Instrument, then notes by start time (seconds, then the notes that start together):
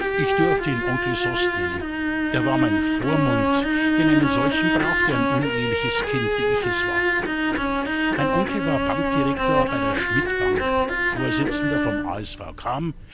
cello
0.00 G4
0.59 F4
1.80 D#4
3.02 C#4
3.63 D#4
4.22 C#4
4.51 D#4
4.83 F4
5.11 C#4
5.41 A#4
6.03 G#4
6.62 F4
7.25 D#4
7.56 C#4
7.85 D#4
8.16 C4
8.48 C#4
9.37 C4
9.67 C#4
9.99 F4
10.25 F#4
10.59 C4
10.88 F4
11.16 D#4
11.49 D4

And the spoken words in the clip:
Ich durfte ihn Onkel Sost nennen. Er war mein Vormund, denn einen solchen brauchte ein uneheliches Kind, wie ich es war. Mein Onkel war Bankdirektor bei der Schmidt Bank, Vorsitzender vom ASV Kam,